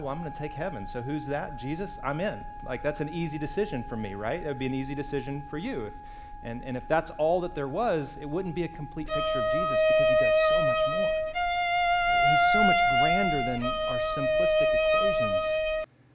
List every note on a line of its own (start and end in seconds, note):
0.00 9.06 G#5
9.08 11.33 D#5
11.33 13.60 F5
13.61 15.84 D#5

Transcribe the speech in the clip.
Well, I'm going to take heaven. So, who's that? Jesus? I'm in. Like, that's an easy decision for me, right? It would be an easy decision for you. If, and, and if that's all that there was, it wouldn't be a complete picture of Jesus because he does so much more. He's so much grander than our simplistic equations.